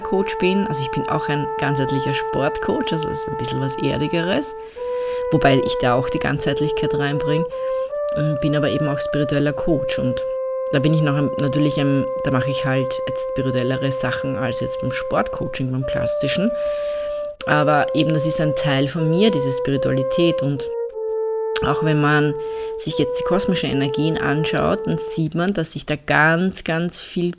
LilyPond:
\new Staff \with { instrumentName = "horn" } { \time 4/4 \tempo 4 = 76 a'1~ | a'2 b'2 | a'4 b'8 c''8 d''2 | c''1~ |
c''1 | d''2 c''2 | b'4 c''4 ais'8 a'4.~ | a'4 b'4 a'2 | }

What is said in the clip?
Coach bin. Also, ich bin auch ein ganzheitlicher Sportcoach, also das ist ein bisschen was Erdigeres. Wobei ich da auch die Ganzheitlichkeit reinbringe. Bin aber eben auch spiritueller Coach. Und da bin ich noch natürlich, ein, da mache ich halt jetzt spirituellere Sachen als jetzt beim Sportcoaching, beim klassischen. Aber eben, das ist ein Teil von mir, diese Spiritualität. Und auch wenn man sich jetzt die kosmischen Energien anschaut, dann sieht man, dass sich da ganz, ganz viel